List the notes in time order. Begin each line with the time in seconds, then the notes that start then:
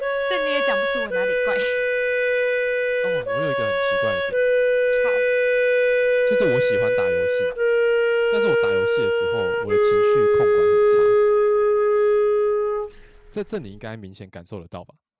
0.00 C#5
1.10 B4
3.25 C#5
4.31 B4
7.55 A#4
9.67 G#4